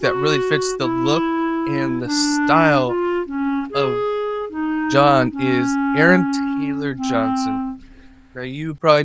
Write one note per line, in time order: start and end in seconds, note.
0.00 0.78 F#4
0.78 2.02 E4
2.03 2.85 D4
2.85 3.26 F4
3.26 3.67 C#4
3.69 4.49 G#4
4.49 5.30 D#4
5.30 6.95 C#4
6.95 7.77 C4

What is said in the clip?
that really fits the look and the style of John is Aaron Taylor Johnson. Now, you probably